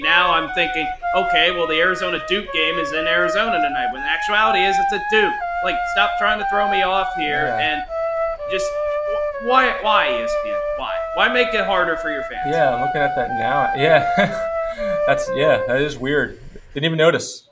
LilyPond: \new Staff \with { instrumentName = "flute" } { \time 4/4 \tempo 4 = 122 cis''4 fis''4 f''4 dis''4~ | dis''4 cis''4 dis''4 f''8 fis''8 | gis''4 g''4 gis''4 f''4~ | f''4 g''4 fis''2 |
e''4 d''2 cis''4 | d''2 e''2~ | e''4 fis''2 g''4 | f''4 e''4 d''4 c''4 | }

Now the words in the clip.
Now I'm thinking, okay, well the Arizona Duke game is in Arizona tonight. When the actuality is it's a Duke. Like stop trying to throw me off here yeah. and just why why ESPN? Why? Why make it harder for your fans? Yeah, I'm looking at that now. Yeah. That's yeah, that is weird. Didn't even notice.